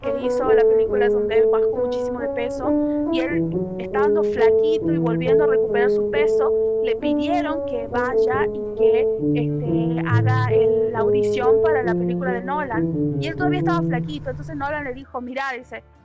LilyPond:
\new Staff \with { instrumentName = "tuba" } { \time 4/4 \tempo 4 = 137 cis'8 b8 a4 gis4 a4 | b4 cis'4 d'4 e'8 e8 | fis4 gis4 a4 e4 | a4 gis4 a2 |
d'4 cis'4 b8 a8 gis4 | a4 d4 e4 a,4 | a4 gis4 a4 f4 | fis4 e8 d8 cis8 d8 e4 | }